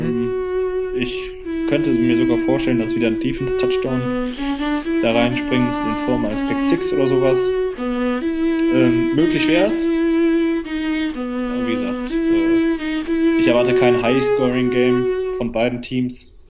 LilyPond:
\new Staff \with { instrumentName = "viola" } { \time 4/4 \tempo 4 = 124 fis'2. e'4~ | e'2. fis'4 | b4 cis'8 d'8 e'8 cis'8 d'4~ | d'4 cis'4 fis'2 |
b4 e'2 dis'4 | e'2 dis'4 b4~ | b4 e'4. dis'8 e'4 | fis'4 gis'4 fis'2 | }